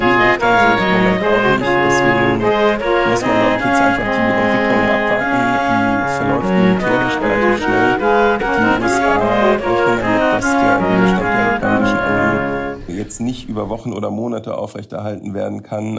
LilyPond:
<<
  \new Staff \with { instrumentName = "clarinet" } { \time 4/4 \tempo 4 = 150 cis''8 dis''8 f''4 dis''2 | cis''2 dis''4 cis''4 | dis''4 f''4 dis''2~ | dis''4 f''2. |
cis''4 dis''4 b'4 fis''4 | f''4 fis''4 f''4 dis''4 | cis''4 dis''4 f''4 dis''8 f''16 fis''16 | f''4 dis''8 cis''2~ cis''8 | }
  \new Staff \with { instrumentName = "oboe" } { \time 4/4 gis'4 cis''2 c''4 | gis'2 c''4 ais'4 | gis'1~ | gis'1 |
ais'4 fis'4 gis'4 ais'4 | b'4 ais'4 gis'8 cis''8 c''4 | ais'4 gis'8 fis'8 f'4 ais'4 | gis'4 fis'8 f'2~ f'8 | }
  \new Staff \with { instrumentName = "saxophone" } { \time 4/4 f'4 ais'2 gis'8 fis'8 | f'2 gis'4 f'4 | dis'4 cis'4 c'2~ | c'4 cis'2.~ |
cis'4 dis'4. f'8 fis'4 | gis'4 cis'8 dis'8 f'16 fis'16 gis'4 fis'8 | f'4 dis'4 cis'2~ | cis'8 ais8 c'4 gis2 | }
  \new Staff \with { instrumentName = "cello" } { \time 4/4 cis'8 c'8 ais8 gis8 fis4 gis4 | cis2 gis4 ais4 | c'4 cis'4 gis2~ | gis4 cis'2 cis4 |
fis4 b8 ais8 gis4 dis'4 | gis4 ais8 c'8 cis'4 gis4 | ais4 c'4 cis'4 fis4 | gis4 gis,4 cis2 | }
>>